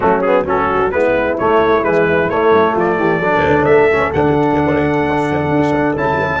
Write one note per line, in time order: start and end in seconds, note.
0.00 0.92 F#3
0.00 0.22 A3
0.00 0.45 C#4
0.00 0.21 F#4
0.21 0.45 B3
0.21 0.44 G#4
0.45 0.91 C#4
0.45 0.93 F#4
0.45 0.91 A4
0.91 1.38 G#3
0.91 1.37 B3
0.91 2.72 E4
0.91 1.37 B4
1.38 1.83 A3
1.38 1.84 C#5
1.83 2.29 E3
1.83 2.28 G#3
1.83 2.29 B4
2.29 2.74 A3
2.29 3.22 A3
2.29 2.75 C#5
2.72 2.97 F3
2.72 2.95 F4
2.79 3.64 D5
2.97 3.19 E3
2.97 3.19 G4
3.19 3.42 F#3
3.19 3.91 D4
3.19 6.40 A4
3.43 3.65 D3
3.64 4.11 A3
3.64 4.10 E5
3.91 4.14 C#4
4.13 5.49 D3
4.13 5.97 D4
4.13 5.96 F#5
5.49 5.95 D4
5.96 6.40 C#4
5.96 6.40 E4
5.96 6.40 A5